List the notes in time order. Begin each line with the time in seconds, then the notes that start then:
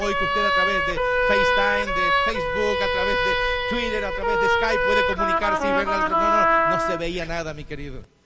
0.00 C#5
0.95 B4
1.86 C#5
2.33 B4
4.22 A#4
4.69 B4
5.16 E4
5.42 D#4
5.59 C#4
5.86 D#4
6.10 E4